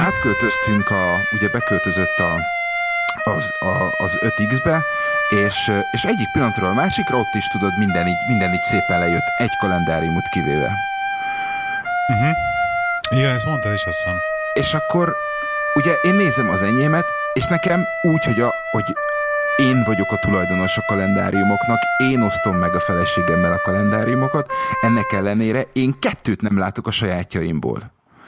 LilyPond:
\new Staff \with { instrumentName = "trumpet" } { \time 4/4 \tempo 4 = 76 c''4 d''4 dis''4 f''4 | dis''2 d''4 g''4~ | g''2 f''2 | g''2. f''4~ |
f''8 dis''2~ dis''8 d''4~ | d''2 e''2 | d''4 e''2 f''4 | e''8 d''2~ d''8 c''4 | }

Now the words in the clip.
Átköltöztünk a, ugye beköltözött a, az, a, az 5X-be, és, és egyik pillanatról a másikra ott is tudod, minden így, minden így szépen lejött, egy kalendáriumot kivéve. Igen, ezt mondtad is, azt hiszem. És akkor ugye én nézem az enyémet, és nekem úgy, hogy, a, hogy én vagyok a tulajdonos a kalendáriumoknak, én osztom meg a feleségemmel a kalendáriumokat, ennek ellenére én kettőt nem látok a sajátjaimból.